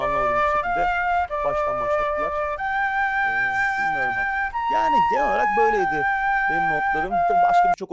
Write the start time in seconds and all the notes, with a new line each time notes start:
0.00 D5
0.62 F5
1.29 D5
2.57 G5
4.52 A#5
5.15 G#5
5.77 G5
7.09 F5